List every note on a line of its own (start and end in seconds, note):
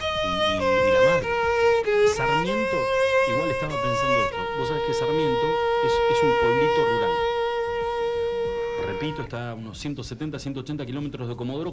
0.00 0.59 D#5
0.59 1.21 C5
1.22 1.84 A#4
1.84 2.15 G#4
2.15 2.45 A#4
2.45 3.68 C5
3.70 4.31 C#5
4.31 9.26 A#4